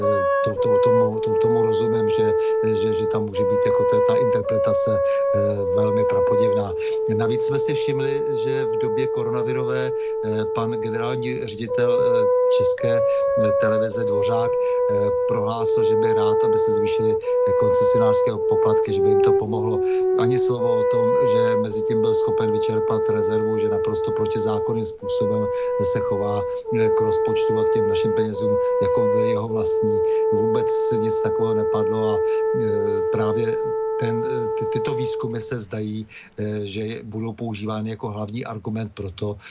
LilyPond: \new Staff \with { instrumentName = "horn" } { \time 4/4 \tempo 4 = 54 cis''8 b'8 a'2 b'4 | cis''4 b'4 a'2~ | a'2~ a'8 b'4 cis''8~ | cis''8 b'4. a'4. b'8~ |
b'8 a'8 g'8 fis'4 b'4 a'8~ | a'2~ a'8 b'4. | a'4. b'4 a'4.~ | a'1 | }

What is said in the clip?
to, to, tomu, to, tomu rozumím, že, že, že tam může být jako ta, ta interpretace velmi prapodivná. Navíc jsme si všimli, že v době koronavirové pan generální ředitel České televize Dvořák prohlásil, že by rád, aby se zvýšily koncesionářské poplatky, že by jim to pomohlo. Ani slovo o tom, že mezi tím byl schopen vyčerpat rezervu, že naprosto protizákonným způsobem se chová k rozpočtu a k těm našim penězům, jako byly jeho vlastní. Vůbec nic takového nepadlo a právě ten, ty, tyto výzkumy se zdají, eh, že budou používány jako hlavní argument pro to,